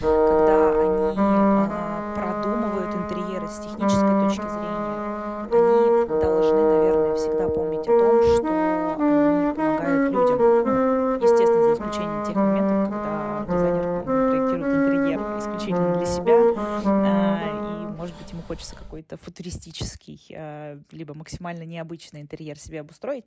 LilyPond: \new Staff \with { instrumentName = "bassoon" } { \time 4/4 \tempo 4 = 107 dis2 g4 gis4~ | gis2~ gis8. g4 gis16~ | gis4.~ gis16 ais4 dis4~ dis16~ | dis2 ais4 dis'4 |
d'4 dis'8 cis'8 b8 ais8 c'4 | ais4 gis4 g4 gis4 | f4 c'4 cis'4 gis4 | f4 ais8 gis8 g4 gis4 | }